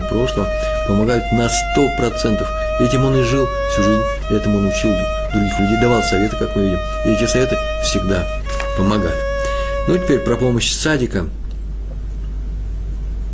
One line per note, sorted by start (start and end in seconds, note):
0.00 1.05 D#5
1.07 2.11 F5
2.11 3.13 D#5
3.13 4.18 C#5
4.22 5.27 D#5
5.29 6.30 F5
6.30 8.40 D#5
8.44 10.55 C#5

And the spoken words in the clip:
прошлого, помогают на сто процентов. Этим он и жил всю жизнь, этому он учил других людей, давал советы, как мы видим. И эти советы всегда помогали. Ну, теперь про помощь садика.